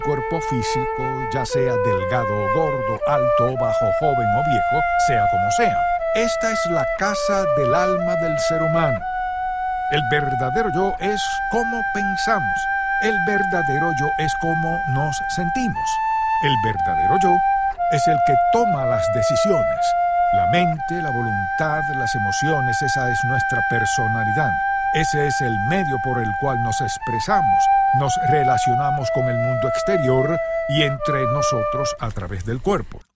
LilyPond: \new Staff \with { instrumentName = "flute" } { \time 4/4 \tempo 4 = 60 a'4. b'8 c''4 d''8 e''8 | f''2 e''4 d''4 | e''4 fis''2 g''4~ | g''2.~ g''8. a''16~ |
a''8. g''4 f''4 e''4 f''16~ | f''8. g''2.~ g''16~ | g''2. a''16 g''8. | fis''4 e''2 d''4 | }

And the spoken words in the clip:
cuerpo físico, ya sea delgado o gordo, alto o bajo, joven o viejo, sea como sea. Esta es la casa del alma del ser humano. El verdadero yo es cómo pensamos. El verdadero yo es cómo nos sentimos. El verdadero yo es el que toma las decisiones. La mente, la voluntad, las emociones, esa es nuestra personalidad. Ese es el medio por el cual nos expresamos, nos relacionamos con el mundo exterior y entre nosotros a través del cuerpo.